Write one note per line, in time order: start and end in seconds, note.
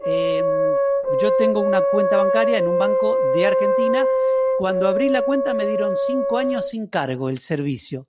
0.00 1.03 C#5
1.04 1.54 C5
1.54 2.58 C#5
2.58 4.65 C5
4.66 6.73 C#5